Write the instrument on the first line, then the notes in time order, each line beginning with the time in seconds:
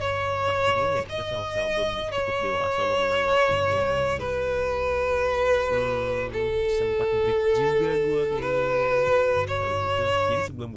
violin
0.00 C#5
1.09 D#5
2.11 C#5
4.19 B4
6.33 A4
8.41 B4
9.47 C#5